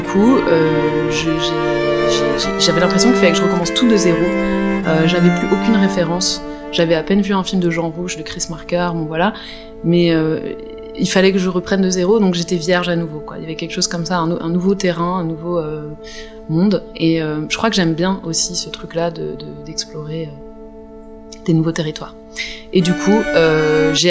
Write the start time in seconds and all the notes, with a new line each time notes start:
0.00 A#2 D4 F4 A#4
1.21 A#3 F4 A#4 D5
1.81 A3
2.42 G3 G4 E5
3.59 A3 E4 A4 C5
4.23 G3
4.82 F3 D4 F5
5.41 G3
6.02 A3 E5
7.24 C#4
22.80 D4 F#5
23.42 C#4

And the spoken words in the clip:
coup, euh, j'avais l'impression qu'il fallait que je recommence tout de zéro. Euh, j'avais plus aucune référence. J'avais à peine vu un film de Jean Rouge de Chris Marker, bon voilà. Mais euh, il fallait que je reprenne de zéro, donc j'étais vierge à nouveau. Quoi. Il y avait quelque chose comme ça, un, nouveau terrain, un nouveau euh, monde. Et je crois que j'aime bien aussi ce truc-là d'explorer de, des nouveaux territoires. Et du coup, j'ai